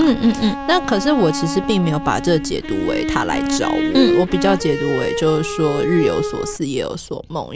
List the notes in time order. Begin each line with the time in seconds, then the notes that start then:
0.00 C#4
2.63 D#4
3.29 C#4
3.60 D#4
3.93 F4
4.29 C#4
4.59 A#4
5.25 G#4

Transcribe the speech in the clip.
嗯嗯嗯。那可是我其实并没有把这解读为他来找我，嗯、我比较解读为就是说日有所思，夜有所梦。